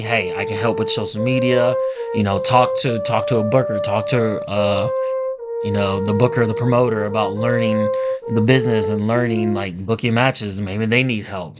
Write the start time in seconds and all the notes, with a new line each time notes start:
0.00 A4
1.15 C5
1.96 A#4
2.28 C5
2.86 D5
4.53 C5
5.38 A#4
6.83 A4
7.08 A#4
7.36 C5
8.22 A#4
8.47 A4
9.10 F4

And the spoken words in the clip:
Hey, I can help with social media. You know, talk to talk to a booker, talk to uh you know, the booker, the promoter about learning the business and learning like booking matches. Maybe they need help.